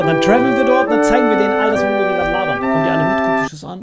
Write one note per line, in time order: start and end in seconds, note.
0.00 0.88 E4
0.00 0.86 G4
0.00 0.46 B4
0.00 0.87 G5
0.46 0.86 C#5
0.86 1.31 D4
0.86 1.73 A4
0.86 2.60 D5
0.86 1.73 F#5
1.31 1.74 C4
1.73 2.60 B3
1.73 3.48 G4
1.73 2.60 G5
2.60 3.47 C4
2.60 3.48 E5
2.60 3.48 A5